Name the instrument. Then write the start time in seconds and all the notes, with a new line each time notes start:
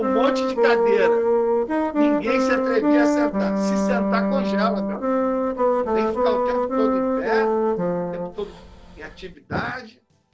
bassoon
0.00 C4
0.55 A#3
1.68 D#4
1.93 D4
2.25 C4
2.80 D4
3.32 G3
4.99 C4
5.56 B3
5.85 A3
6.14 B3
6.68 C4
7.24 A3
7.76 F3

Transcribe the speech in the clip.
um monte de cadeira. Ninguém se atrevia a sentar. Se sentar, congela, meu amigo. Tem que ficar o tempo todo em pé, o tempo todo em atividade